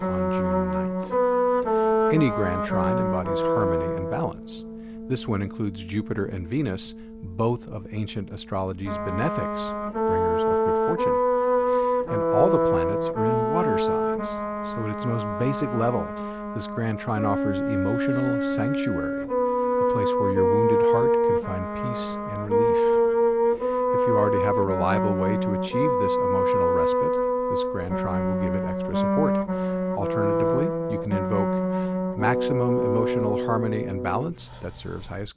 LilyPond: \new Staff \with { instrumentName = "bassoon" } { \time 4/4 \tempo 4 = 56 fis4 b8 a8 gis8 fis8 e4 | a1~ | a16 gis4 a4 b4 e8.~ | e16 a4 gis2~ gis8. |
cis'2 b4 ais4 | gis4 ais4 b4 fis4 | b2 fis4 g8 fis8 | e4 fis4 b,2 | }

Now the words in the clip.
on June 9th. Any grand trine embodies harmony and balance. This one includes Jupiter and Venus, both of ancient astrology's benefics, bringers of good fortune. And all the planets are in water signs. So, at its most basic level, this grand trine offers emotional sanctuary, a place where your wounded heart can find peace and relief. If you already have a reliable way to achieve this emotional respite, this grand trine will give it extra support. Alternatively, you can invoke maximum emotional harmony and balance that serves highest